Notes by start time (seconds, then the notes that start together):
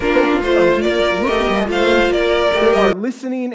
0.00 A#3 D4 F4 A#4
0.42 A3 F4 C5
0.81 A#3 A#4 D5
1.25 A3 G4 D#5
1.49 G3
1.65 A3 F4
1.71 C5 F5
2.09 A#3 A#4 D5
2.53 A3 G4
2.72 G3 D#5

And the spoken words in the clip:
focused on Jesus, looking at him. They are listening